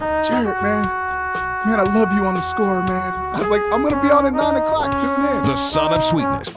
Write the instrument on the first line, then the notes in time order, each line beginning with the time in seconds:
trombone
0.00 D#4
0.45 F#4
3.42 G#4
3.91 C#4
4.33 D#4
4.81 C#4
5.72 D#4
6.17 C#4